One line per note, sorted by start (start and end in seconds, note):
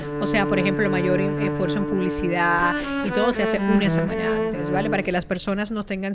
0.00 2.58 D3
2.61 2.83 D4
2.83 3.08 C#4
3.08 3.33 B3
3.34 3.58 A3
3.58 3.82 G3
3.83 4.08 E3
4.08 4.53 A3
4.53 5.02 D3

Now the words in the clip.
o sea, por ejemplo, el mayor esfuerzo en publicidad y todo se hace una semana antes, ¿vale? Para que las personas nos tengan